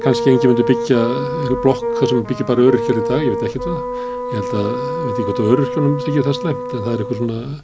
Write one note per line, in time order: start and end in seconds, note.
0.00 0.88 A#3
0.91 1.79 B3
1.79 2.22 A#3
2.22 2.64 G#3
2.64 3.53 A#3
3.56 7.28 B3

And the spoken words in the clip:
kannski engi myndi byggja blokk þar sem byggja bara öryrkjar í dag, ég veit ekki það. Ég held að, veit ekki hvort á öryrkjunum þykir það slæmt, en það er eitthvað svona